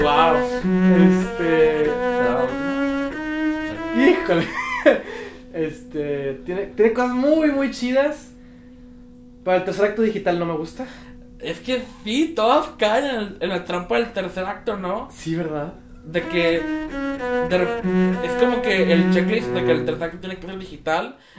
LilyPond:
\new Staff \with { instrumentName = "cello" } { \time 4/4 \tempo 4 = 96 b4 fis4 ais4 b4 | cis'4 dis'4 e'4 b4~ | b1~ | b1~ |
b1~ | b1~ | b2 e'8 dis'8 cis'8 b8 | ais8 fis8 b4 fis4 b,4 | }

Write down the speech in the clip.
¡Wow! Este. ¿Será la última? No creo. Híjole. Este. Tiene, tiene cosas muy, muy chidas. Para el tercer acto digital no me gusta. Es que sí, todos caen en, el- en la trampa del tercer acto, ¿no? Sí, ¿verdad? De que. de es como que el checklist de que el tercer acto tiene que ser digital.